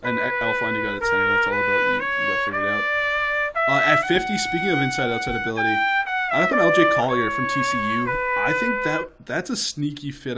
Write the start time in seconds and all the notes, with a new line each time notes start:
0.03 B4
1.01 A#4
1.51 B4
2.00 C#5
2.52 D5
3.54 E5
4.02 F#5
5.55 G5
6.06 F#5
6.30 E5
6.52 D5
7.08 C#5
8.06 B4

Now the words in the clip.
And Elflein, you got at center. That's all about you. You got figured out. Uh, at fifty, speaking of inside outside ability, I got them LJ Collier from TCU. I think that that's a sneaky fit.